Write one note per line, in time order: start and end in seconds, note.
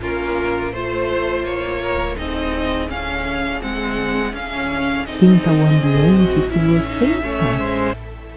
0.01 0.73 A#3
0.01 0.73 C#4
0.01 0.72 F4
0.01 0.73 A#4
0.72 1.43 A3
0.72 2.17 F4
0.72 1.80 C5
0.72 1.44 C5
1.43 2.16 A#3
1.43 2.17 C#5
1.82 2.17 A#4
2.17 2.88 C4
2.17 2.88 D#4
2.17 7.23 G#4
2.17 2.89 D#5
2.88 3.60 C#4
2.88 3.61 C#4
2.88 3.61 F5
3.60 4.33 G#3
3.60 4.32 C4
3.60 4.34 F#5
4.32 5.04 C#4
4.32 5.05 C#4
4.32 5.06 F5
5.06 6.49 C4
5.06 5.79 D#4
5.06 6.50 D#5
5.81 6.15 G#4
6.15 6.50 F#4
6.49 7.21 C#4
6.49 6.86 E4
6.49 7.93 E5
6.87 7.22 D#4
7.22 7.59 A3
7.22 7.93 C#4
7.22 7.59 C#5
7.59 7.93 G#3
7.59 7.93 C5